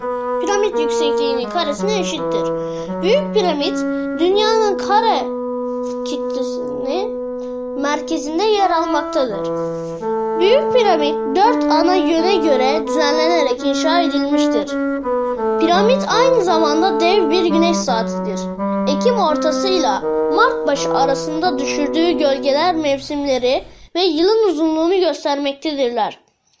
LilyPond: \new Staff \with { instrumentName = "bassoon" } { \time 4/4 \tempo 4 = 84 b4 ais4 gis8 fis8 e4 | fis4 cis'4 b2~ | b1 | e'4 e4 a2 |
d'4 a4 b4 cis'4 | d'8 cis'8 b8 a8 g8 e8 a4~ | a8 g8 fis4 g4 c'4 | dis4 e4 b,2 | }